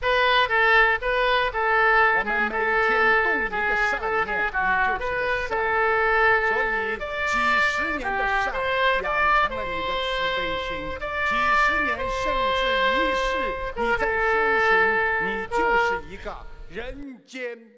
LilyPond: \new Staff \with { instrumentName = "oboe" } { \time 4/4 \tempo 4 = 120 b'4 a'4 b'4 a'4~ | a'8 gis'8 a'2 gis'4 | a'8 gis'8 fis'4 b'4 a'4~ | a'2 d''2 |
g'4 c''4 d''4 c''4~ | c''2 d''2 | c''2.~ c''8 ais'8 | a'2. ais'4 | }